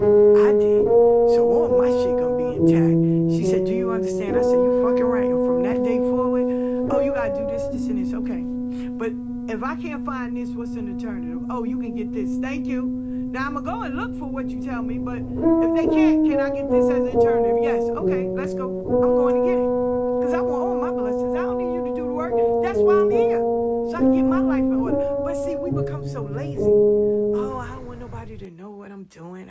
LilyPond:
\new Staff \with { instrumentName = "tuba" } { \time 4/4 \tempo 4 = 70 gis4 ais4 b4 e4 | fis4 b2. | cis'4 b2.~ | b1~ |
b2 e'8 dis'8 cis'8 b8 | ais4 fis4 b2~ | b2 ais8 gis8 ais4 | c'4 cis'4 cis4 gis4 | }